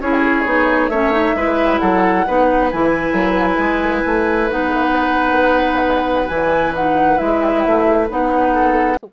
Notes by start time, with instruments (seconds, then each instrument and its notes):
0.00 bassoon C#4, clarinet E4, oboe G#4, flute C#5
0.45 bassoon B3, clarinet D#4
0.88 bassoon A3, clarinet C#4, oboe C#5, flute E5
1.12 clarinet D#4
1.34 bassoon G#3, clarinet E4, oboe B4
1.79 bassoon F#3, oboe A4, flute F#5
2.26 bassoon B3, clarinet D#4, oboe B4
2.71 bassoon E3, clarinet E4, flute G#5
3.12 bassoon F#3
3.58 bassoon G#3
4.05 bassoon A3
4.50 bassoon B3, clarinet D#4, flute F#5
6.28 bassoon E3, clarinet E4, flute G#5
6.75 clarinet D#4, flute F#5
7.17 bassoon G#3, clarinet E4, flute E5
7.66 bassoon A3
8.09 bassoon B3, clarinet D#4, flute F#5
8.53 oboe A4